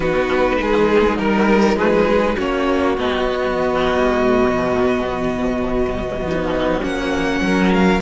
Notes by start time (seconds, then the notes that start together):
0.00 B3 D#4 F#4 B4
0.61 G#3 G#4
1.18 G3 A#4
1.76 G#3 G#4 B4
2.36 A#3 C#4 F#4 C#5
2.97 B3 D#5
4.17 B2
6.21 B3 D#4
6.81 A#3 C#4 F#5
7.40 F#3 A#4
7.73 F5